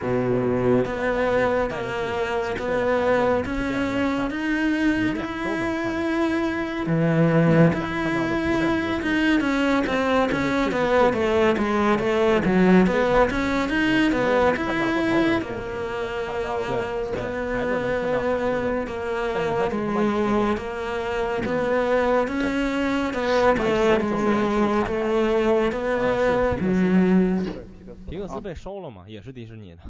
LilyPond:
\new Staff \with { instrumentName = "cello" } { \time 4/4 \tempo 4 = 70 b,4 b4 ais4 b4 | cis'4 dis'4 e'2 | e4 e'4. dis'8 cis'8 c'8 | cis'8 b8 a8 gis8 a8 fis8 b8 cis'8 |
dis'8 b8 e'4 ais2 | b2 ais4 gis4 | ais4 b4 cis'4 b8 a8 | gis4 a4 b4 fis4 | }